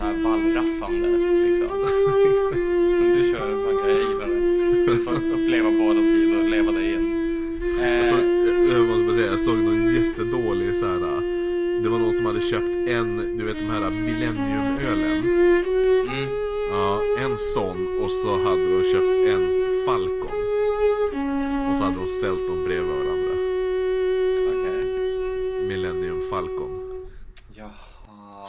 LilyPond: \new Staff \with { instrumentName = "viola" } { \time 4/4 \tempo 4 = 71 e'4 f'4 g'4 f'4 | g'4 f'4 e'2~ | e'4 f'2 e'4 | f'1 |
dis'4 cis'8 dis'8 f'8 fis'8 gis'4~ | gis'4 fis'2. | gis'4 cis'4 fis'2~ | fis'1 | }